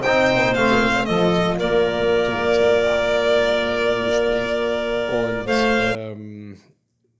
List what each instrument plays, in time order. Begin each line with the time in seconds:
0.00 double bass C4, trombone D#4, clarinet C5, violin G5
0.54 double bass A3, trombone C4, violin F5
1.05 double bass F3, trombone F4, clarinet A4, violin D#5
1.58 double bass A#3, clarinet A#4, violin D5
5.45 double bass A3, clarinet C5, violin F5